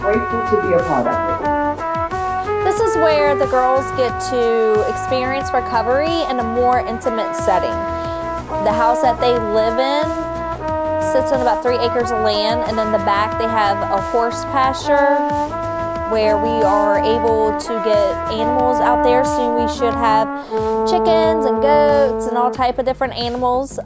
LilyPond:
\new Staff \with { instrumentName = "trombone" } { \time 4/4 \tempo 4 = 85 fis'4. e'8 d'8 e'8 fis'8 gis'8 | a'8 g'8 fis'2.~ | fis'2 e'2 | dis'4 e'2 dis'4~ |
dis'8 e'8 fis'8 dis'8 e'2~ | e'4 d'4 e'4 d'4~ | d'4 e'4 d'2 | cis'4 a2. | }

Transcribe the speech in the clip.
grateful to be a part of it. This is where the girls get to experience recovery in a more intimate setting. The house that they live in sits on about three acres of land, and in the back they have a horse pasture where we are able to get animals out there. Soon we should have chickens and goats and all type of different animals.